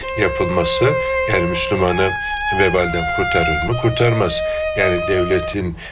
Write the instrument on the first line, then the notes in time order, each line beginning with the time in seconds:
violin
0.02 C5
1.87 G#5
2.78 F5
3.70 D#5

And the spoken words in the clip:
yapılması yani Müslümanı vebalden kurtarır mı? Kurtarmaz. Yani devletin